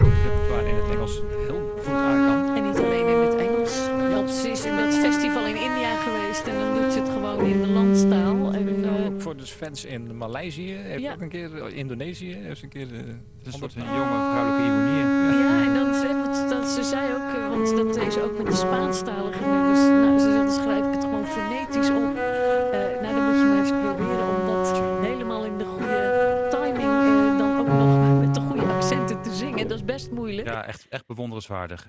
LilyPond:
\new Staff \with { instrumentName = "double bass" } { \time 4/4 \tempo 4 = 65 gis2 cis'4 ais4 | c'4 d'4 dis'4 c'4 | g2 gis2~ | gis2. cis'4~ |
cis'2. a8 gis8 | fis4 cis'2 dis'8 cis'8 | b4 cis'4 fis2 | b4 cis'4 cis4 fis4 | }